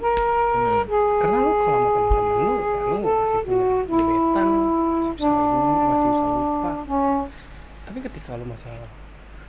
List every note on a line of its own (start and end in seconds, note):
0.00 0.86 A#4
0.87 3.00 G#4
3.00 3.43 A4
3.43 3.85 F#4
3.85 5.14 E4
5.16 6.85 D4
6.85 7.28 C#4